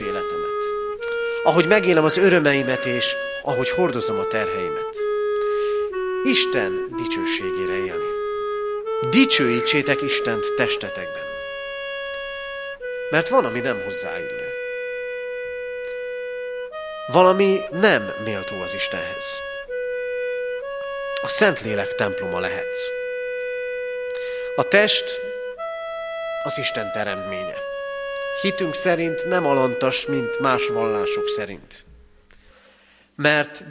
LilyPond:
\new Staff \with { instrumentName = "clarinet" } { \time 4/4 \tempo 4 = 61 gis'4 ais'4. cis''4 b'8 | a'4 gis'4 fis'4 e'8 fis'8 | gis'4 a'4 gis'4 cis''4~ | cis''4 b'2.~ |
b'4 dis''4 cis''2 | b'4 cis''4 b'2~ | b'2 e''4. dis''8 | cis''4. b'4 ais'8 gis'4 | }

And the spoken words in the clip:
életemet. Ahogy megélem az örömeimet, és ahogy hordozom a terheimet. Isten dicsőségére élni. Dicsőítsétek Istent testetekben. Mert van, ami nem hozzáillő. Valami nem méltó az Istenhez. A Szentlélek temploma lehetsz. A test az Isten teremtménye. Hitünk szerint nem alantas, mint más vallások szerint. Mert